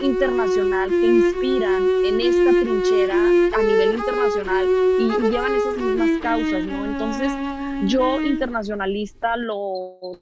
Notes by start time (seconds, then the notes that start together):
0.00 F#4
0.88 F4
1.33 F#4
2.21 F4
2.65 F#4
3.11 F4
3.51 A4
3.97 G#4
4.46 F#4
5.09 G#4
5.21 A4
5.31 G#4
5.79 F#4
5.97 E4
6.22 D#4
6.68 C#4
7.98 D#4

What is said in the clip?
internacional que inspiran en esta trinchera a nivel internacional y, llevan esas mismas causas, ¿no? Entonces, yo internacionalista lo